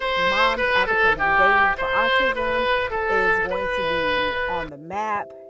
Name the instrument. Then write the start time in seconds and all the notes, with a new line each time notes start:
oboe
0.00 C5
0.57 B4
0.86 A4
1.18 G4
1.77 C5
2.35 B4
2.90 A4
3.50 B4